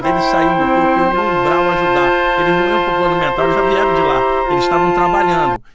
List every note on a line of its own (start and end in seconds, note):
0.00 0.56 E4
0.00 1.10 E4
0.00 5.56 C5
0.00 1.13 G5
0.56 1.12 C4
1.10 3.33 F4
1.10 3.35 F4
1.10 3.38 A5
3.35 4.44 E4
3.35 4.47 G4
3.35 4.49 A#5
4.44 5.55 F4
4.44 5.56 F4
4.44 5.56 A5